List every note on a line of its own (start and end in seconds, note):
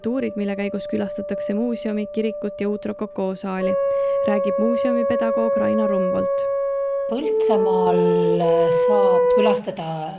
0.00 3.58 D5
3.58 7.18 C#5
7.21 8.40 A4
8.40 9.60 B4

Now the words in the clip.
tuurid, mille käigus külastatakse muuseumi, kirikut ja uut rokokoo saali, räägib muuseumipedagoog Raina Rumvolt. Põltsamaal saab külastada